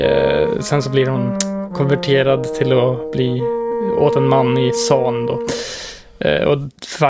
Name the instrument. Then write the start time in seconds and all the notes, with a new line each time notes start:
bassoon
0.00 A#3
0.56 G#3
1.12 G3
1.69 F3
2.24 D#3
3.37 A#3